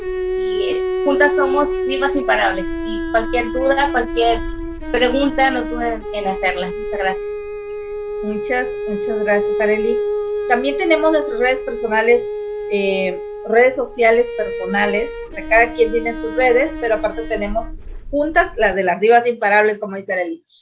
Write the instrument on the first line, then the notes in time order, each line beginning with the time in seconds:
viola
0.00 F#4
2.41 E4
4.79 D#4
6.01 G#4
14.08 A#4
15.32 D#4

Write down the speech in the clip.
Y eh, juntas somos vivas imparables y cualquier duda, cualquier pregunta, no duden en hacerla. Muchas gracias. Muchas, muchas gracias, Areli. También tenemos nuestras redes personales, eh, redes sociales personales, o sea, cada quien tiene sus redes, pero aparte tenemos juntas las de las divas imparables, como dice Arely.